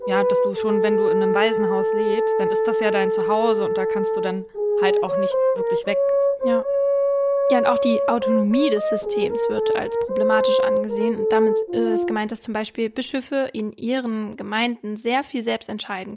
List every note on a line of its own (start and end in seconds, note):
0.00 0.53 B4
0.53 4.51 A4
4.54 5.05 G#4
5.05 5.30 C#5
5.30 5.56 C5
5.56 5.82 A#4
5.84 6.37 C#5
6.39 6.63 C5
6.63 8.19 C#5
8.19 8.46 C5
8.50 8.76 C#5
8.76 9.02 D#5
9.03 9.29 G#4
9.29 9.54 A#4
9.54 9.81 A4
9.81 10.07 A#4
10.07 10.87 C5
10.88 11.15 A#4
11.15 11.68 A4
11.68 12.21 F4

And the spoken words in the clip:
Ja, dass du schon, wenn du in einem Waisenhaus lebst, dann ist das ja dein Zuhause und da kannst du dann halt auch nicht wirklich weg. Ja. Ja, und auch die Autonomie des Systems wird als problematisch angesehen. Und damit ist gemeint, dass zum Beispiel Bischöfe in ihren Gemeinden sehr viel selbst entscheiden